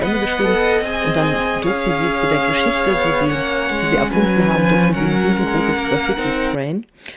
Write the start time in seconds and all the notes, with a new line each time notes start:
0.00 B3 B4 D#5 F#5
0.43 A4
0.80 C4 G#4 G#5
1.61 C#4 C#5 F5
2.86 B3
3.28 A#3 C#4 F#5
3.70 G#3
4.11 F#3 B4 G#5
4.52 F3
4.93 F#3 A#4 F#5
5.37 G#3
5.76 A#3
6.16 C4 D#4